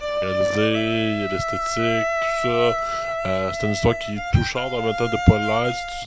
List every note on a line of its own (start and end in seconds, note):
0.00 0.74 D5
0.74 4.15 E5
4.15 4.33 F5
4.33 4.52 G5
4.55 6.05 F5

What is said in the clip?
réalisé, il y a l'esthétique, tout ça. Euh, c'est une histoire qui est touchante en même temps de pas l'être, c'est du